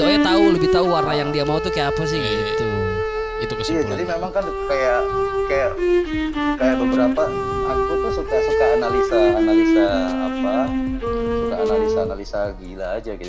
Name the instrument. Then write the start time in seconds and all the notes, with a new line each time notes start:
viola
0.00 D4
0.28 E4
0.55 F#4
0.85 G4
1.10 A4
4.41 G4
5.77 F4
6.05 D#4
6.33 D4
6.58 C4
7.16 G4
8.28 A4
8.82 G4
9.11 F4
9.37 E4
9.89 C4
11.01 A#3
11.57 A3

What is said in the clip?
Doi tahu lebih tahu warna yang dia mau tuh kayak apa sih Iya, iya. gitu. Itu Iya, kesimpulannya. jadi memang kan kayak kayak kayak beberapa aku tuh suka suka analisa analisa apa suka analisa analisa gila aja gitu.